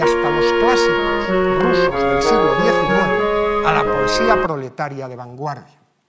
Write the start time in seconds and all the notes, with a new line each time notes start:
0.00 A#3 F4 A#4 C#5
0.97 G#3
1.27 F#3 F#4
1.58 F3 C5
1.90 C#3 G#4 C#5 F5
2.22 D#3 F#5
2.39 G#5
2.56 F3
2.86 F#3 A#4
3.06 G#4
3.17 G#3 D#5
3.84 G#2 C5
4.14 F#4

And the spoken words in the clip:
hasta los clásicos rusos del siglo XIX a la poesía proletaria de vanguardia.